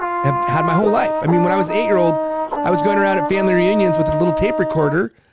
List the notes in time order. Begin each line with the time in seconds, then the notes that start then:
0.00 F4
0.84 D#4
1.30 D4
1.67 D#4
2.54 D4
3.32 D#4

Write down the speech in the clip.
have had my whole life. I mean, when I was eight year old, I was going around at family reunions with a little tape recorder,